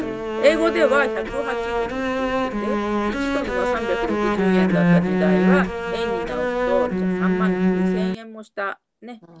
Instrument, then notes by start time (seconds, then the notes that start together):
cello
0.00 A3
1.28 A#3
1.89 C4
2.51 G#3
3.12 C#4
3.47 B3
3.77 A#3
4.08 G#3
4.38 F#3
4.71 F3
5.02 F#3
5.64 A#3
6.28 B3
6.90 F#3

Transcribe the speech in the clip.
ん。英語では108ドルって言ってて1ドルが360円だった時代は円に直すとじゃあ3万9,000円もした、ねうん。